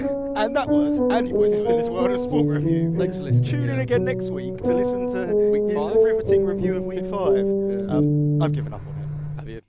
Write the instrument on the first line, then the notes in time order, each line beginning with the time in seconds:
tuba
0.00 C#4
0.66 D4
0.97 B3
1.33 G#3
1.65 A#3
1.97 B3
2.30 D3
2.62 E3
2.96 F#3
3.29 B2
3.94 F#3
4.63 B3
5.26 G#3
5.91 A3
6.27 G3
6.61 F#3
7.23 G3
7.89 D3